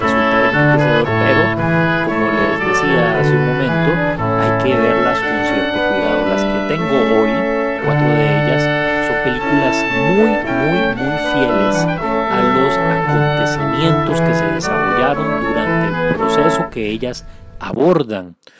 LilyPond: <<
  \new Staff \with { instrumentName = "oboe" } { \time 4/4 \tempo 4 = 115 a'4. b'8 cis''4 b'4 | cis''4 d''8 cis''8 b'2 | a'4 e''4 fis''2 | e''2. fis''4~ |
fis''2 a''2 | g''4 fis''4 e''8 fis''16 g''16 e''4~ | e''4 fis''4 e''4 b'4 | d''4 cis''4 b'4 a'4 | }
  \new Staff \with { instrumentName = "oboe" } { \time 4/4 e'4 fis'8 gis'8 a'4 gis'4 | a'2. gis'4 | e'4 a'2 b'4~ | b'4 a'2.~ |
a'1~ | a'4. b'4. a'4~ | a'2. gis'4 | fis'4 e'8 a'4 gis'8 e'4 | }
  \new Staff \with { instrumentName = "horn" } { \time 4/4 cis'4 d'4 e'2~ | e'4 fis'2 e'8 d'8 | cis'2 d'2~ | d'4 cis'2 d'4~ |
d'2 e'4 cis'8 d'8 | e'8 cis'8 d'2 cis'8 b8 | cis'4 d'4 e'2 | a8 b8 cis'16 d'16 cis'16 d'16 e'8 b8 cis'4 | }
  \new Staff \with { instrumentName = "double bass" } { \time 4/4 a4 d4 a,4 e4 | a8 gis8 fis8 e8 d4 e4 | a,4 a4 d'8 cis'8 b8 a8 | g4 a2 d4~ |
d4 d'4 cis'4 a8 b8 | cis'8 a8 d'8 b8 g8 e8 a8 g8 | fis8 e8 d4 cis8 d8 e4 | fis8 gis8 a4 e4 a4 | }
>>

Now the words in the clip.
resultar enriquecedor, pero como les decía hace un momento, hay que verlas con cierto cuidado. Las que tengo hoy, cuatro de ellas, son películas muy, muy, muy fieles a los acontecimientos que se desarrollaron durante el proceso que ellas abordan.